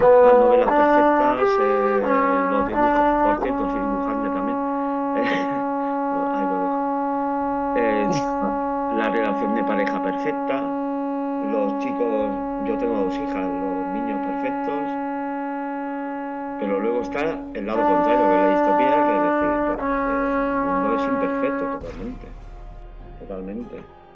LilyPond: \new Staff \with { instrumentName = "trombone" } { \time 4/4 \tempo 4 = 88 b4 d'4 g'4 cis'4 | d'4 cis'2.~ | cis'1~ | cis'1~ |
cis'1~ | cis'1~ | cis'2 d'2~ | d'4 cis'2. | }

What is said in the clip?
las novelas perfectas, eh, los dibujos. Por cierto, soy dibujante también. ahí lo dejo. Eh, la relación de pareja perfecta, los chicos, yo tengo dos hijas, los niños perfectos, pero luego está el lado contrario, que es la distopía, que es decir, el mundo es imperfecto totalmente, totalmente.